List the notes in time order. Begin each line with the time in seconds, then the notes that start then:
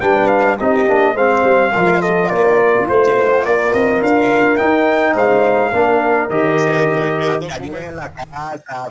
0.00 G3 D4 B4 G5
0.27 F5
0.58 C4 D#4 G4 D#5
0.87 A#3 D4
1.14 G#3 C4 C5 F5
1.43 G3
1.72 F3 F4 A#4
2.00 A4 D#5
2.28 A#3 A#4 D5
2.88 A3 C5
3.44 A#3 A#4 D5
3.73 C4 D#5
4.01 D4 F5
4.57 D#4 G5
5.14 G#3 C5 F5
5.72 A#3 D4 A#4
6.29 D#3 G4 D#5